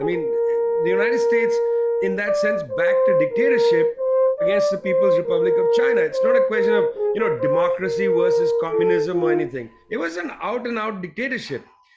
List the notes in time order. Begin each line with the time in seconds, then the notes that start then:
0.00 G#4
0.12 A#4
2.24 D5
2.69 C5
3.30 A#4
3.97 C5
4.37 D5
4.82 C5
5.24 A#4
6.11 C5
6.52 A#4
6.95 G#4
7.18 A#4
7.38 C5
7.83 A#4
8.68 A4
9.10 F4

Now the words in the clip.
I mean, the United States, in that sense, backed a dictatorship against the People's Republic of China. It's not a question of, you know, democracy versus communism or anything. It was an out and out dictatorship.